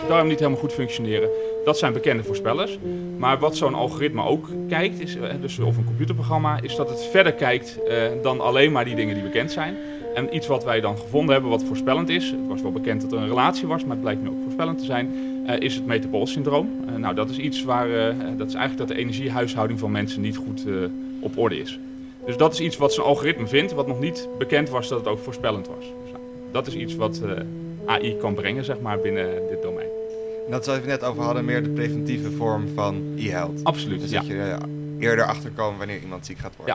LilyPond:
\new Staff \with { instrumentName = "tuba" } { \time 4/4 \tempo 4 = 54 ais4 a4 g8 f8 dis4 | f4 ais,4 ais4 a4 | d'4 ais4 c'2~ | c'1~ |
c'1 | b8 a8 b2. | e4 gis4 a2 | d1 | }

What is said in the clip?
je darm niet helemaal goed functioneren. Dat zijn bekende voorspellers. Maar wat zo'n algoritme ook kijkt, is, dus, of een computerprogramma, is dat het verder kijkt dan alleen maar die dingen die bekend zijn. En iets wat wij dan gevonden hebben wat voorspellend is, het was wel bekend dat er een relatie was, maar het blijkt nu ook voorspellend te zijn, eh, is het metabool syndroom. Eh, nou, dat is iets waar, eh, dat is eigenlijk dat de energiehuishouding van mensen niet goed op orde is. Dus dat is iets wat zijn algoritme vindt, wat nog niet bekend was dat het ook voorspellend was. Dus, nou, dat is iets wat AI kan brengen, zeg maar, binnen dit domein. En dat zoals we net over hadden, meer de preventieve vorm van e-health. Absoluut, Dus ja. dat je eerder achter komen wanneer iemand ziek gaat worden.